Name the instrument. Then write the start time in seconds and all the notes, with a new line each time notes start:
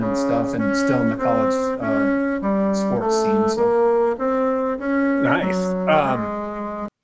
bassoon
0.00 C#3
0.57 C#4
1.18 C4
1.80 C#4
2.41 G3
2.99 A3
3.56 A#3
4.18 C4
4.78 C#4
5.41 F#3
6.04 G#3